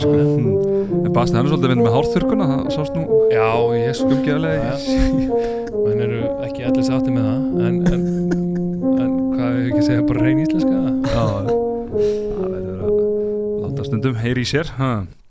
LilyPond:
\new Staff \with { instrumentName = "tuba" } { \time 4/4 \tempo 4 = 136 d4 g4 f2 | ais4 c'4 cis'4 a4 | ais4 c'4 cis'4 c'4 | ais4 gis4 cis'4 c'4~ |
c'4 f2. | c'2 d'4 dis'4 | c'4 cis'4 ais4 gis4 | fis4 gis2 cis4 | }